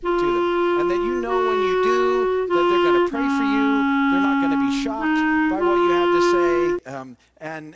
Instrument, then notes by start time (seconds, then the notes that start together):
clarinet
0.03 F4
1.26 F#4
2.47 F4
3.10 C#4
4.97 D#4
5.57 F4